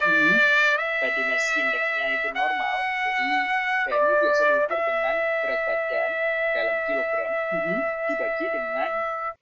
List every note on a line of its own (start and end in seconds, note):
0.00 0.77 D5
0.77 2.33 E5
2.34 3.90 F#5
3.90 4.68 D5
4.69 9.36 E5